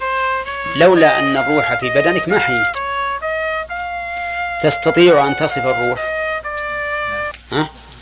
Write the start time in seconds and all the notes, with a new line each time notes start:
0.00 C5
0.45 C#5
0.93 D#5
1.36 F5
1.81 D#5
2.29 F5
2.74 C#5
3.21 D#5
3.69 F5
5.06 F#5
5.50 F5
5.96 D#5
6.43 D5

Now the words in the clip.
لولا أن الروح في بدنك ما حييت. تستطيع أن تصف الروح؟ ها؟